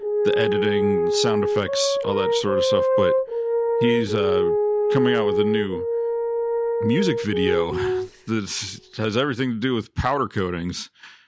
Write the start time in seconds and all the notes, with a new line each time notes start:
0.00 G#4
1.64 C#5
2.03 A#4
2.45 C5
3.28 A#4
4.06 G#4
5.69 A#4
7.29 G#4
7.68 F#4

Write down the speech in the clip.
the editing, sound effects, all that sort of stuff. But he's uh, coming out with a new music video that has everything to do with powder coatings.